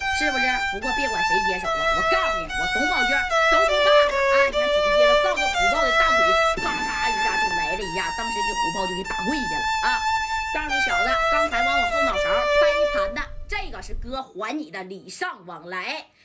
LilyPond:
\new Staff \with { instrumentName = "violin" } { \time 4/4 \tempo 4 = 146 g''2 a''2 | e''2 fis''2 | e''4 d''4 cis''4 d''4~ | d''4 g''8 f''8 e''2 |
a''2. ais''4~ | ais''2 a''2~ | a''2 g''8 f''8 e''4 | f''4 e''8 d''2~ d''8 | }